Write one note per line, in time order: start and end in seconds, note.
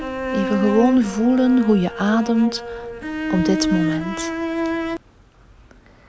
0.00 1.00 C4
1.02 3.01 A#3
3.01 4.00 D#4
4.00 4.97 E4